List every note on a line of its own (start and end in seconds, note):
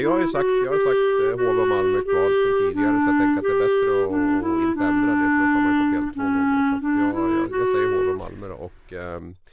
0.00 0.31 E4
0.31 0.65 F#4
0.68 1.34 G4
1.34 2.02 F#4
2.05 2.73 G4
2.73 3.41 D4
3.41 4.08 G4
4.08 4.41 D4
4.41 4.75 E4
4.75 6.11 D4
6.14 6.81 C#4
6.81 7.12 D4
7.12 7.47 E4
7.49 8.17 F#4